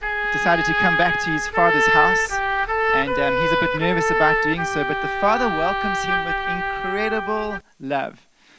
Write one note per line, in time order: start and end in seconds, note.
0.01 1.52 G#4
1.52 2.28 A4
2.29 2.67 G4
2.67 3.04 A4
3.06 3.80 B4
3.80 4.56 A4
4.56 7.60 G4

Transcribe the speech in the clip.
decided to come back to his father's house. And um, he's a bit nervous about doing so, but the father welcomes him with incredible love